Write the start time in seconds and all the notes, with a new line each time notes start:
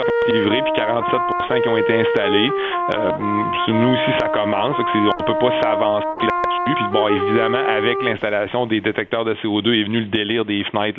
0.00 A#4
0.48 D#4
0.99 F4
1.49 A#4
2.22 G#4
2.47 G4
2.70 F4
2.94 D#4
3.20 F4
3.70 D#4
4.71 F4
5.17 D#4
6.18 F4
6.91 G4
7.07 G#4
7.17 G4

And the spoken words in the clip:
été livrés, puis 47 qui ont été installés. Euh, nous aussi, ça commence. On peut pas s'avancer là-dessus. Puis bon, évidemment, avec l'installation des détecteurs de CO2 est venu le délire des fenêtres